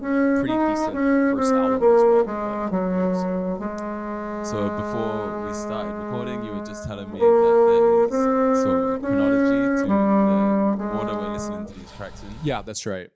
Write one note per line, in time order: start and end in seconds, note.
0.00 0.45 C#4
0.47 0.92 D#4
0.92 1.36 C#4
1.36 1.79 C4
1.79 2.24 A#3
2.26 2.70 G#3
2.70 3.58 F#3
3.58 7.16 G#3
7.18 8.08 A#3
8.09 8.99 C4
9.02 9.87 C#4
9.87 10.77 G3
10.77 11.67 G#3